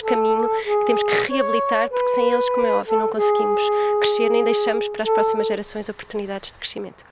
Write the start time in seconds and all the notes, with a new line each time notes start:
0.00 A4
0.63 G#4
1.27 C#5
1.90 B4
2.85 A4
3.14 G#4
5.00 A4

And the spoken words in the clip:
caminho, que temos que reabilitar, porque sem eles, como é óbvio, não conseguimos crescer nem deixamos para as próximas gerações oportunidades de crescimento.